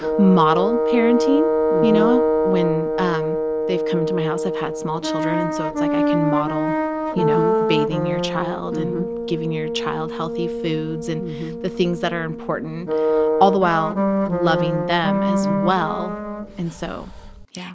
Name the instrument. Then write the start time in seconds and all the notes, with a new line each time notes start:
bassoon
0.00 D#3
5.01 D#4
5.73 D4
6.45 D#4
7.16 A3
7.89 F3
8.60 A#3
12.86 D#3
13.59 G#3
13.94 G3
14.28 F3
15.02 G3
15.74 G#3